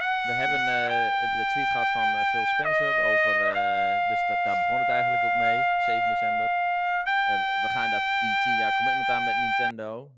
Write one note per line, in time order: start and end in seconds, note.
0.00 0.88 F#5
0.89 2.64 G5
2.64 3.52 D#5
3.54 7.05 F5
7.05 9.70 G5